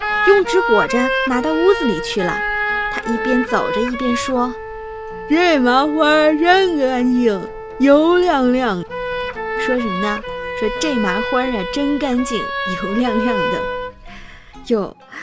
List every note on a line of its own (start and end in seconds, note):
0.00 0.42 G#4
0.44 0.87 A#4
0.87 1.30 C5
1.30 2.17 A#4
2.17 3.04 G#4
3.04 3.47 A4
3.47 3.91 B4
3.92 4.34 C#5
4.34 8.89 A4
8.89 9.32 B4
9.35 9.77 A4
9.77 10.20 C#5
10.23 12.16 B4
12.16 13.03 C#5
13.03 13.90 B4